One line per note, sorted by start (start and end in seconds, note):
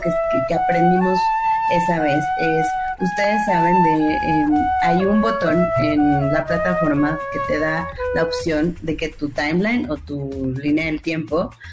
0.00 0.50 E5
0.51 1.00 F#5
1.00 1.96 A5
1.96 2.95 F#5
2.99 3.48 G#5
3.48 3.97 A5
3.99 4.48 G#5
4.49 4.99 F#5
4.99 5.45 C#5
5.45 5.94 E5
5.95 6.20 F#5
6.20 6.44 E5
6.45 6.94 D#5
6.95 7.94 C#5
7.97 8.47 B4